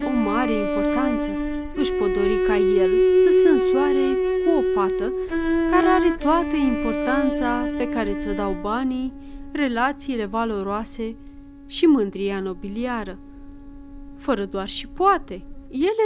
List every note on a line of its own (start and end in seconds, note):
0.00 1.74 D4
1.74 5.27 F#4
5.29 6.18 E4
6.19 8.83 D4
8.83 15.88 C#4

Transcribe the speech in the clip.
o mare importanță. Își pot dori ca el să se însoare cu o fată care are toată importanța pe care ți-o dau banii, relațiile valoroase și mândria nobiliară. Fără doar și poate, ele